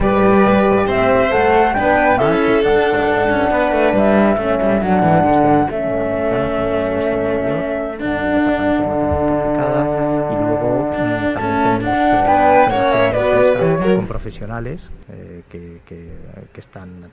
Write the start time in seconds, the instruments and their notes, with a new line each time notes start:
0.00 cello G3, horn G4, violin B4, flute D5
0.86 cello C4, violin C5, flute E5
1.30 cello A3, horn A4, flute F#5
1.74 cello B3, horn D4, violin B4, flute G5
2.18 cello C#4, horn E4, violin A4, flute E5
2.62 horn D4, cello D4, flute F#5
3.29 cello C#4
3.50 cello B3, violin B4
3.71 cello A3
3.92 cello G3, flute E5
4.37 cello A3, horn C#4, violin A4
4.61 cello G3
4.81 cello F#3, horn D4, flute F#5
5.02 cello E3
5.23 cello D3
5.70 cello A3, horn C#4, flute E5
7.97 horn D4, cello D4, flute F#5
8.84 cello D3
10.94 cello D4
11.34 horn A3, cello C#4, flute A5
11.80 cello D4, horn D4, flute F#5
12.27 cello B3, violin B4, flute G5
12.69 cello A#3, horn C#4, violin C#5, flute F#5
12.91 flute E5
13.11 cello B3, horn F#4, violin B4, flute D5
13.57 cello E3, horn G4, flute C#5
13.79 cello F#3, horn F#4, violin A#4